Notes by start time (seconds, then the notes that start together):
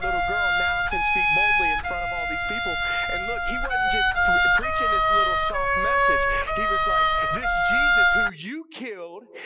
0.00 F5
0.90 G#5
1.83 F5
3.69 F#5
4.14 F5
4.62 D#5
5.52 C#5
6.46 D#5
7.41 F5